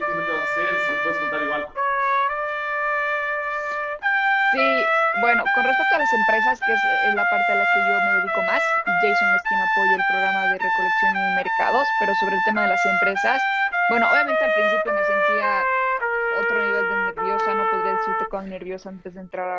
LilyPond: \new Staff \with { instrumentName = "trumpet" } { \time 4/4 \tempo 4 = 105 d''2. cis''4 | d''2. g''4 | e''4 f''8 g''4 a''4 g''8~ | g''8 f''2 e''4 f''8~ |
f''8 a''4 g''4 a''4 g''8 | a''2 f''4 g''4 | f''4 dis''4 d''4 c''4 | ais'2 a'2 | }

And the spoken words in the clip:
es lo que vas a hacer? Si nos puedes contar igual. Sí, Bueno, con respecto a las empresas, que es eh, la parte a la que yo me dedico más, y Jason es quien apoya el programa de recolección en mercados, pero sobre el tema de las empresas, bueno, obviamente al principio me sentía otro nivel de nerviosa, no podría decirte cuán nerviosa antes de entrar